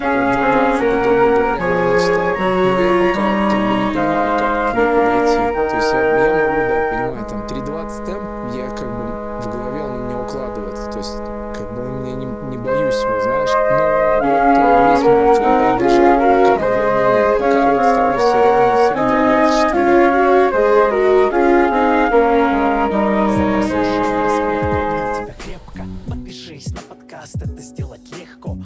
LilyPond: <<
  \new Staff \with { instrumentName = "flute" } { \time 4/4 \tempo 4 = 76 f''4 fis''4 gis''4 ais''4~ | ais''4 f''2 g''4~ | g''4 gis''2.~ | gis''1~ |
gis''4 dis''4 f''4 fis''4 | f''4 dis''4 f''4 fis''4 | gis''4 f''4 dis''4 f''4~ | f''4 dis''8 cis''8 c''2 | }
  \new Staff \with { instrumentName = "flute" } { \time 4/4 gis'4 ais'4 cis''2~ | cis''4 c''4 ais'2~ | ais'4 b'2.~ | b'1 |
c''2 gis'4 ais'4 | gis'8 ais'8 c''4 cis''2 | dis''4 cis''4 c''8 ais'8 gis'4 | ais'2 gis'2 | }
  \new Staff \with { instrumentName = "viola" } { \time 4/4 cis'2 gis'4 fis'8 f'8 | dis'2 d'4 dis'4~ | dis'1~ | dis'1~ |
dis'2 cis'4. dis'8 | f'8 fis'8 gis'2 ais'4 | dis'4 f'8 fis'8 gis'8 fis'8 f'8 dis'8 | cis'4 dis'2. | }
  \new Staff \with { instrumentName = "bassoon" } { \time 4/4 cis'8 c'8 ais4 f4 fis4 | g4 gis4 ais4 dis4~ | dis4 gis2.~ | gis1~ |
gis2 cis'8 b8 ais8 c'8 | cis'4 gis4 cis'8 c'8 ais4 | c'4 cis'4 gis4 cis'8 c'8 | ais8 gis8 g4 gis2 | }
>>